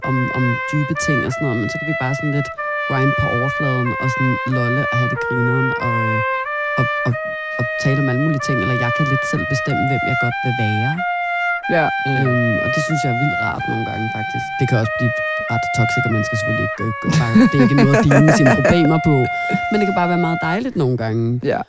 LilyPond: \new Staff \with { instrumentName = "trumpet" } { \time 4/4 \tempo 4 = 93 c''4. d''8 e''2 | d''2 c''4 d''4 | ais'4 c''4 d''4 dis''4~ | dis''4 d''4. dis''8 f''4 |
g''4 f''4 g''4 dis''4 | f''4 g''2 dis''4 | f''4 dis''4 cis''2 | dis''4 f''2. | }